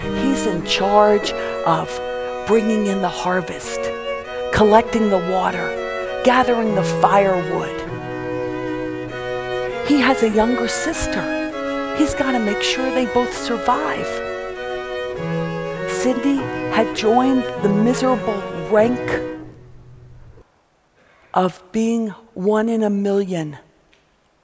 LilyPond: <<
  \new Staff \with { instrumentName = "violin" } { \time 4/4 \tempo 4 = 99 dis''4 e''2 dis''4~ | dis''2 cis''4 dis''4 | e''4 fis''8 e''8 dis''4 cis''4~ | cis''4 b'2 dis''4 |
f''4 fis''4 gis''4 e''4 | fis''4 gis''8 fis''8 e''2 | dis''4 cis''2 b'4 | dis''4 cis''2 b'4 | }
  \new Staff \with { instrumentName = "horn" } { \time 4/4 ais'4 b'4 cis''4 b'4~ | b'2 cis''4 b'4~ | b'4 cis''4. b'4. | ais'4 fis'2 b'4~ |
b'4 cis''4 dis''4 cis''4~ | cis''8 b'4. cis''2 | b'2 ais'4 fis'4~ | fis'4 gis'4 fis'2 | }
  \new Staff \with { instrumentName = "cello" } { \time 4/4 dis'4 gis'4 fis'2~ | fis'1 | gis'4 fis'4. gis'16 a'16 gis'4 | fis'8 e'8 dis'2 fis'4 |
gis'4 fis'8 f'8 dis'4 gis'4 | fis'4 e'8 fis'8 gis'4 fis'4~ | fis'4 gis'4 fis'8 e'8 dis'4 | b4. ais16 gis16 ais4 dis'4 | }
  \new Staff \with { instrumentName = "double bass" } { \time 4/4 g4 gis4 ais4 b4~ | b2 ais4 b8 ais8 | gis4 ais4 b4 e4 | fis4 b,2 b4 |
ais8 gis8 ais4 c'4 cis'4 | dis'4 e'8 dis'8 cis'8 b8 ais4 | b4 e4 fis4 b,4 | b4 e4 fis4 b,4 | }
>>